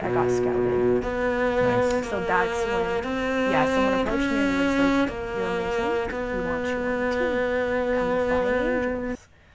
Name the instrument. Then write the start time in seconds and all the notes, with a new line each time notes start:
cello
0.02 B2
1.02 B3
2.03 A#3
3.03 C4
4.09 C#4
5.08 A#3
6.10 B3